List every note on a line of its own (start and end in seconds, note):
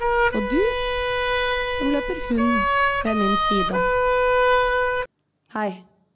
0.00 0.31 A#4
0.31 2.34 B4
2.37 3.04 C#5
3.05 3.72 D#5
3.72 5.06 B4